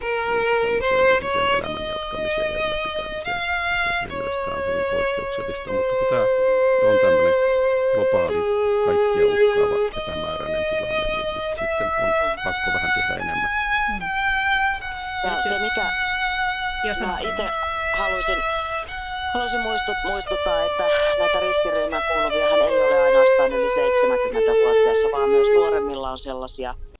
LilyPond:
\new Staff \with { instrumentName = "violin" } { \time 4/4 \tempo 4 = 74 ais'4 c''8 cis''8 dis''2 | f''4 cis''2 c''4~ | c''2~ c''16 gis'4.~ gis'16~ | gis'16 dis''2 e''4 fis''8.~ |
fis''16 gis''4 g''4 fis''4.~ fis''16~ | fis''4~ fis''16 e''2 fis''8.~ | fis''4 d''2 e''8 d''8 | c''4 b'4 a'4 gis'4 | }